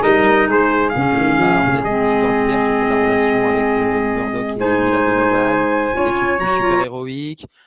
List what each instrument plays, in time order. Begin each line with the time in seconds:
0.00 tuba G3, clarinet D#4, flute A#4, trumpet D#5
0.47 tuba G#3, flute G#4, trumpet C5
0.89 trumpet F5
0.95 tuba C#3, clarinet C#4
1.16 tuba D#3
1.37 tuba F3
1.65 tuba C#3
1.83 tuba G#3, clarinet C4, trumpet D#5
4.58 clarinet D#4, flute C5, trumpet G#5
5.92 tuba C#4, clarinet F4, flute C#5
6.38 tuba F#3, clarinet F#4, trumpet A#5
6.60 clarinet F4